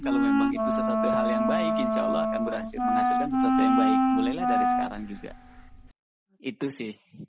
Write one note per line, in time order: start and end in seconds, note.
0.00 0.53 C#4
0.53 2.71 A3
2.74 3.28 B3
3.28 4.35 C4
4.35 4.90 B3